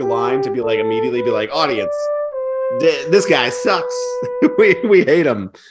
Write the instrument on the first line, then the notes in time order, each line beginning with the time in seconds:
horn
0.01 G4
0.60 A4
1.14 B4
1.48 C#5
1.75 D5
2.31 C5
2.92 B4